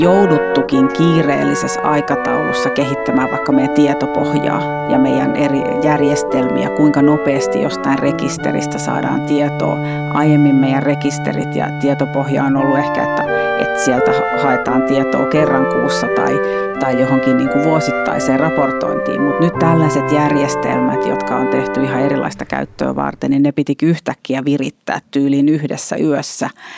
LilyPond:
<<
  \new Staff \with { instrumentName = "trumpet" } { \time 4/4 \tempo 4 = 86 fis'4 cis''2 d''4 | e''4 fis''2.~ | fis''4 e''2. | fis''1~ |
fis''2 a''4 g''4 | f''4 e''4 d''2 | e''4 f''4 e''4 d''4 | c''2 b'2 | }
  \new Staff \with { instrumentName = "horn" } { \time 4/4 cis'4 fis'4 ais'4 b'4 | a'1 | b'2 a'2~ | a'1~ |
a'2 d''2 | c''8 d''8 e''8 c''4. b'4 | c''4 d''4~ d''16 c''4~ c''16 b'8 | g'4 a'4 g'2 | }
  \new Staff \with { instrumentName = "trombone" } { \time 4/4 ais4 cis'4 fis'2 | e'4 d'2.~ | d'2 cis'8 b8 cis'4 | d'1~ |
d'2 f'4 g'4 | a'4 g'4 a'4 g'4~ | g'2.~ g'8 f'8 | e'4 d'2. | }
  \new Staff \with { instrumentName = "tuba" } { \time 4/4 fis4 ais4 fis4 b4 | cis'4 d'4 d4 d'8 cis'8 | b8 a8 g4 a8 g8 fis8 e8 | d1~ |
d2 d'4 ais4 | a8 b8 c'4 f4 g4 | c'4 b4 c'4 g4 | c4 fis4 g2 | }
>>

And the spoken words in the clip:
jouduttukin kiireellisessä aikataulussa kehittämään vaikka meidän tietopohjaa ja meidän eri järjestelmiä, kuinka nopeasti jostain rekisteristä saadaan tietoa. Aiemmin meidän rekisterit ja tietopohja on ollut ehkä, että, että sieltä haetaan tietoa kerran kuussa tai, tai johonkin niin kuin vuosittaiseen raportointiin, mutta nyt tällaiset järjestelmät, jotka on tehty ihan erilaista käyttöä varten, niin ne piti yhtäkkiä virittää tyyliin yhdessä yössä